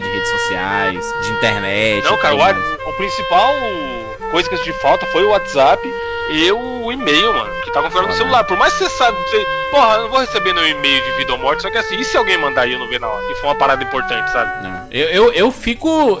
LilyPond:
\new Staff \with { instrumentName = "oboe" } { \time 4/4 \tempo 4 = 129 ais'4. a'8 ais'2 | c''4 d''4 c''2~ | c''4 a'8 b'8 c''2 | ais'2. d''4 |
c''8 ais'8 a'4 d''4 c''4~ | c''2 d''4 c''4~ | c''8 ais'8 a'2. | b'4 a'8 g'8 fis'2 | }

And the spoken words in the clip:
De redes sociais, de internet. Não, cara, o, o principal coisa que eu senti falta foi o WhatsApp e o e-mail, mano, que tá configurado no celular. Por mais que você sabe, você, porra, eu não vou receber no e-mail de vida ou morte, só que assim, e se alguém mandar e eu não ver na hora? E for uma parada importante, sabe? Não. Eu, eu, eu fico.